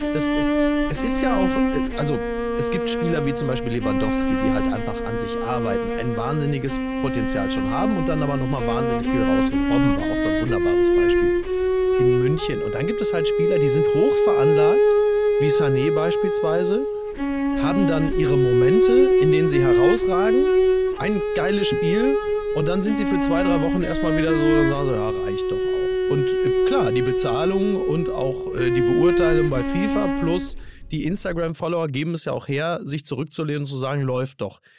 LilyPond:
\new Staff \with { instrumentName = "viola" } { \time 4/4 \tempo 4 = 63 d'4 c'4 ais2 | c'4 ais2 c'4~ | c'4 ais8 c'8 cis'8 dis'8 f'4 | fis'4 gis'2.~ |
gis'2 cis'4 fis'4~ | fis'8 f'8 fis'4 gis'2 | cis'4 dis'8 e'8 fis'2~ | fis'2 f'4 cis'4 | }